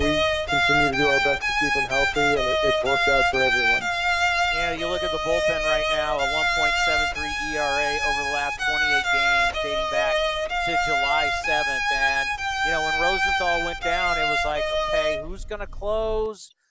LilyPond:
\new Staff \with { instrumentName = "violin" } { \time 4/4 \tempo 4 = 126 dis''4 f''4 g''4 gis''4 | g''8 f''8 dis''4 f''4 g''4 | f''2 dis''2~ | dis''4 f''2 gis''4~ |
gis''2 fis''4 f''4 | dis''2 f''2 | gis''2 g''2~ | g''4 f''4. dis''4. | }